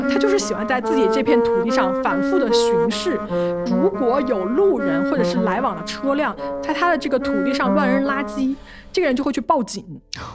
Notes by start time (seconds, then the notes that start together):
0.00 C#4
0.38 G#3
0.81 A3
1.25 A#3
1.66 C4
2.06 C#4
2.48 A#3
2.89 G#3
3.28 F3
3.69 F#3
3.93 G#3
4.76 C#4
5.16 F3
5.34 F#3
5.55 G#3
6.35 C#3
7.19 C#4
7.63 G3
8.02 G#3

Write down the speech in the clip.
嗯他就是喜欢在自己这片土地上反复的巡视，如果有路人或者是来往的车辆在他的这个土地上乱扔垃圾，这个人就会去报警。